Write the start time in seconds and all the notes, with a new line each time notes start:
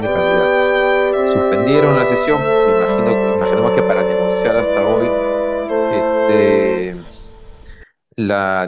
0.00 B3 G4 D5 G5
1.12 C4 E5
1.72 B3
2.28 A3 A4 C5
2.85 G3
3.38 F#3 D5
4.55 G#3 E4 B4
5.68 A3 A4 C5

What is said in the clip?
de candidatos. Suspendieron la sesión, me imagino, imaginamos que para negociar hasta hoy este, la